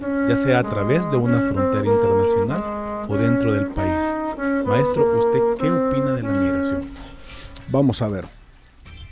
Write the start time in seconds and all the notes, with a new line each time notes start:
0.00 C#4
0.61 G#3
1.22 C#4
1.55 C4
1.84 A#3
2.48 G#3
3.08 C#4
3.76 D#4
4.36 C#4
4.64 B3
4.95 A#3
5.58 C4
6.21 C#4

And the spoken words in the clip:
ya sea a través de una frontera internacional o dentro del país. Maestro, ¿usted qué opina de la migración? Vamos a ver